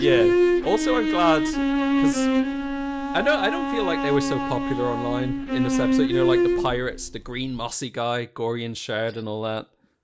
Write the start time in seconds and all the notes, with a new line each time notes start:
0.00 F4
0.65 D#4
1.53 C#4
2.13 C4
2.43 C#4
5.47 C4
6.09 F4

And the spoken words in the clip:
yeah. Also, I'm glad because I know I don't feel like they were so popular online in this episode. You know, like the pirates, the green mossy guy, Gorian Shard, and all that.